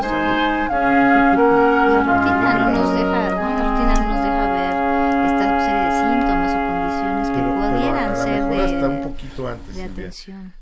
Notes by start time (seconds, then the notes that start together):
0.00 G#3 D#4 C5 G#5
0.69 C#4 G#4 F5
1.35 A#3 A#4 F#5
2.04 G#3 F4 F5
2.71 F#3 A#4 D#5
3.35 G#3 C4 G#4
4.06 C#3 C#4 F5
7.77 C#4